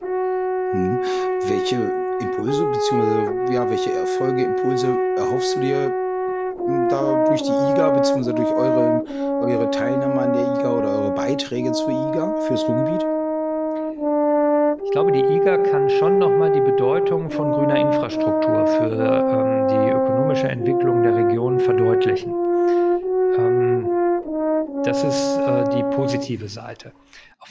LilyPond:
\new Staff \with { instrumentName = "horn" } { \time 4/4 \tempo 4 = 73 fis'2. gis'4 | fis'1 | f'8 dis'8 cis'4 dis'4 cis'4~ | cis'2 dis'2~ |
dis'4 d'4 g'2~ | g'4 d'4 dis'4 c'4~ | c'4 f'4 fis'4 f'4 | fis'4 f'8 dis'8 cis'2 | }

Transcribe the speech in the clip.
Hm. Welche Impulse beziehungsweise ja, welche Erfolge, Impulse erhoffst du dir hm, da durch die IGA beziehungsweise durch eure, eure Teilnahme an der IGA oder eure Beiträge zur IGA fürs Ruhrgebiet? Ich glaube, die IGA kann schon nochmal die Bedeutung von grüner Infrastruktur für ähm, die ökonomische Entwicklung der Region verdeutlichen. Ähm, das ist äh, die positive Seite. Auf